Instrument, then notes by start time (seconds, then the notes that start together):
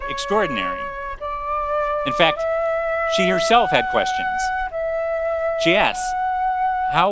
flute
0.00 C#5
1.20 D5
2.35 E5
3.51 F#5
4.71 E5
5.89 F#5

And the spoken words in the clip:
extraordinary. In fact, she herself had questions. She asks, How